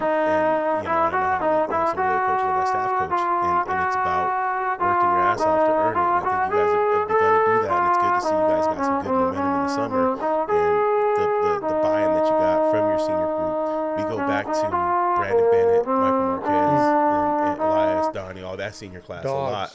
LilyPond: \new Staff \with { instrumentName = "trombone" } { \time 4/4 \tempo 4 = 106 dis'4. e'8 fis'8 dis'8 e'8 fis'8~ | fis'4. f'4 fis'4.~ | fis'8 f'4 dis'4 f'8 fis'8 gis'8~ | gis'8 a'4 f'4 dis'4 cis'8 |
c'8 cis'4 c'8 dis'8 gis'4.~ | gis'8 dis'2.~ dis'8~ | dis'4 cis'8 dis'8 f'4 ais4 | c'4 d'2 dis'4 | }